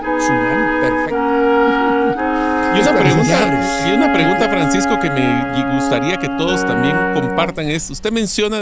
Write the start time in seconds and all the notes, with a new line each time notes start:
0.00 B3 D#4 G#4 G#5
1.08 A#3 C#4 A#4 F#5
2.15 C4 D#4 G#4
3.22 C#4 F5
5.37 C#3
6.44 F#3 F#4 A#4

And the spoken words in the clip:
su mano perfecta. Y una pregunta, y una pregunta, Francisco, que me gustaría que todos también compartan es, usted menciona